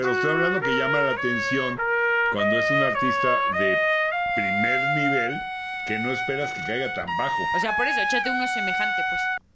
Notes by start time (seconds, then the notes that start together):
0.03 F#4
0.61 A#4
1.17 C#5
1.78 A#4
2.37 D#5
2.94 C#5
3.52 D#5
4.11 F5
5.29 F#5
7.06 A#5
7.67 G#5
8.24 F#5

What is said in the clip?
pero estoy hablando que llama la atención cuando es un artista de primer nivel que no esperas que caiga tan bajo. O sea, por eso, échate uno semejante, pues.